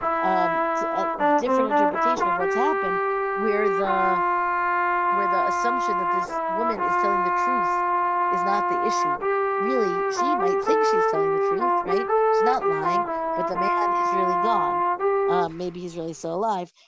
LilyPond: \new Staff \with { instrumentName = "trombone" } { \time 4/4 \tempo 4 = 124 e'2~ e'8 d'8 c'8 d'8 | e'8 f'8 g'2. | f'1~ | f'4 e'4 f'2~ |
f'2. g'4~ | g'4 f'8 g'8 a'4 g'4 | f'8 g'8 a'4 g'8 f'8 e'4 | f'2. g'4 | }